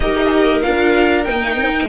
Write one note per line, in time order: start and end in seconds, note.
0.00 0.62 D#4
0.00 0.62 G4
0.00 1.86 A#4
0.00 0.61 D#5
0.61 1.27 D4
0.61 1.24 F4
0.61 1.24 F5
1.24 1.86 D#4
1.24 1.86 G5